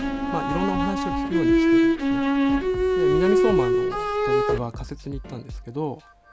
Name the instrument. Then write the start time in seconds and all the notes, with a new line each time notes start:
viola
0.00 C#4
1.31 E4
1.99 C#4
2.61 F#4
3.90 G#4